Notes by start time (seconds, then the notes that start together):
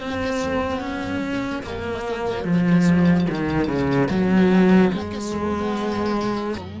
0.00 C4
0.80 C#4
1.63 A#3
2.44 F3
3.29 D#3
3.67 C#3
4.09 F#3
4.92 G#3